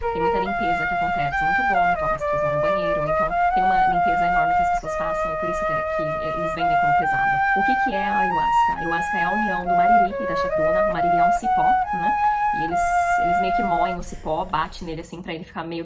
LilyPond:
\new Staff \with { instrumentName = "flute" } { \time 4/4 \tempo 4 = 137 ais'4 f''2 g''4 | f''8 dis''8 d''2 dis''8 f''8 | fis''4 f''2 dis''4~ | dis''2. f''4 |
g''2 gis''4 ais''4 | gis''2 f''4 cis''4 | dis''4 f''4 fis''4 gis''4~ | gis''4 f''2. | }